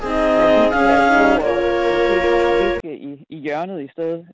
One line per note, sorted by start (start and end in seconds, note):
0.00 0.72 C4
0.00 0.74 D#4
0.00 1.40 G#4
0.00 0.70 D#5
0.70 1.41 C#4
0.70 1.06 C#4
0.70 1.40 F5
1.06 1.41 D#4
1.41 2.80 A#3
1.41 2.80 F4
1.41 2.80 A#4
1.41 2.80 C#5